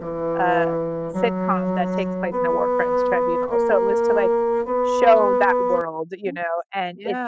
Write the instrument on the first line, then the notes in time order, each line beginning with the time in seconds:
bassoon
0.00 E3
1.13 F#3
2.30 B3
3.49 A#3
4.65 B3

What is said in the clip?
uh sitcom that takes place in a war crimes tribunal. So it was to like show that world, you know, and Yeah.